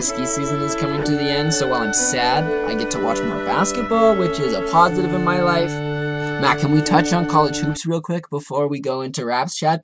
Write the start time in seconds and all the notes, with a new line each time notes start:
0.00 C#4 E4
0.07 A4 E5
1.01 D4 F#5
1.47 C#4
1.96 B3 B4
2.44 A3
2.93 G3 E5
3.89 A3 C#4 A4
4.85 D3 D4 F#5
6.84 D4